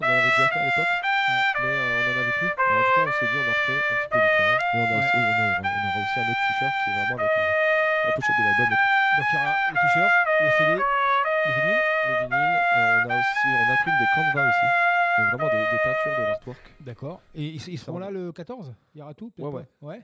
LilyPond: \new Staff \with { instrumentName = "trumpet" } { \time 4/4 \tempo 4 = 117 e''4 f''4 g''4 d''4~ | d''4 c''4 d''2 | dis''4 f''2 g''4~ | g''2 dis''2 |
gis''4 g''4 gis''8 g''8 f''4 | dis''4 cis''4 dis''2 | f''4. g''8 gis''4 g''4 | f''2 dis''2 | }